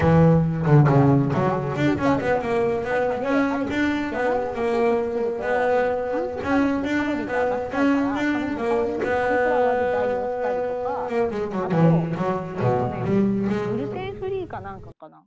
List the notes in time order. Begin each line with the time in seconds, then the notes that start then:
0.00 E3
0.66 D3
0.88 C#3
1.33 F#3
1.76 D4
1.98 C#4
2.20 B3
2.41 A#3
2.84 B3
3.24 C#4
3.70 D4
4.13 B3
4.54 A#3
5.41 B3
6.43 C#4
6.84 D4
7.27 B3
7.72 C#4
8.14 D4
8.57 A#3
9.03 B3
11.08 A#3
11.30 G#3
11.51 F#3
11.71 E3
12.17 F#3
12.60 B2
13.04 G3
13.49 G#3